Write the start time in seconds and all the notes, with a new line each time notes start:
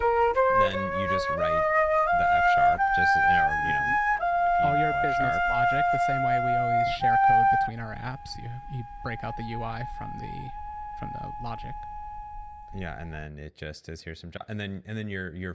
0.00 A#4
0.35 C5
0.72 C#5
1.37 D#5
2.06 F5
2.77 G5
3.47 G#5
4.19 F5
6.99 G5
7.67 G#5